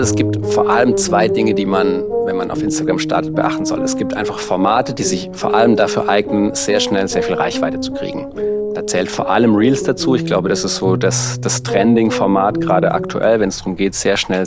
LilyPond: \new Staff \with { instrumentName = "tuba" } { \time 4/4 \tempo 4 = 144 gis,4 gis4 g8 f8 g4 | gis4 ais4 dis2 | dis'4 c'4 gis4 cis'4 | fis4 gis2 cis'4 |
b4 ais4 c'4 cis'4 | gis2 cis'4 gis8 fis8 | e4 fis4 b,2 | ais4 b4 e4 fis4 | }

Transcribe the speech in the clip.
es gibt vor allem zwei Dinge, die man, wenn man auf Instagram startet, beachten soll. Es gibt einfach Formate, die sich vor allem dafür eignen, sehr schnell sehr viel Reichweite zu kriegen. Da zählt vor allem Reels dazu. Ich glaube, das ist so das, das Trending-Format gerade aktuell, wenn es darum geht, sehr schnell